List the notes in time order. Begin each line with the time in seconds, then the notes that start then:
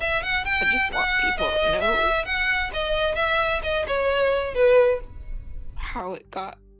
0.00 E5
0.23 F#5
0.45 G5
0.92 F#5
1.37 D#5
1.80 E5
2.25 F#5
2.73 D#5
3.15 E5
3.63 D#5
3.87 C#5
4.54 B4